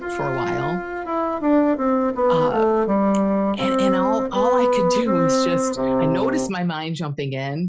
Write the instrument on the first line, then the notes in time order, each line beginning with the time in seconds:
bassoon
0.00 F4
1.05 E4
1.41 D4
1.77 C4
2.15 B3
2.51 A3
2.86 G3
3.57 C4
4.32 B3
5.05 C4
5.75 C3